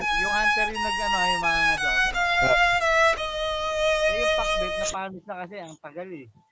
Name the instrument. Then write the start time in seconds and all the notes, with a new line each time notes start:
violin
0.00 G#5
0.74 A#5
1.43 G#5
1.77 F#5
2.14 F5
2.80 E5
3.16 D#5